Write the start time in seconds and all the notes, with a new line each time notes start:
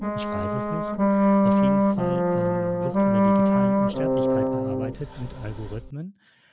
0.00 G#3
0.97 G3
1.95 F3
2.93 G3
3.93 C3